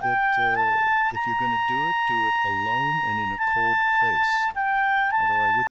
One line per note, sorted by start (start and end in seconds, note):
0.00 0.55 G5
0.55 1.11 A5
1.14 3.38 A#5
3.38 4.51 A5
4.54 5.10 G5
5.10 5.67 A5